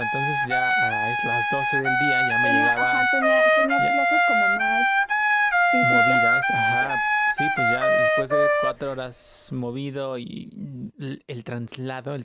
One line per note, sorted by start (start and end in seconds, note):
0.00 0.46 G#5
0.50 0.90 F#5
0.90 1.82 G#5
1.84 2.29 F#5
2.29 2.75 G#5
2.76 3.21 F#5
3.21 3.67 D#5
3.69 4.59 F5
4.59 5.05 G5
5.08 5.51 G#5
5.51 6.42 F5
6.42 6.88 G5
6.88 7.34 G#5
7.37 7.56 G5
7.56 7.79 F5
7.80 8.26 D#5
8.30 8.76 D5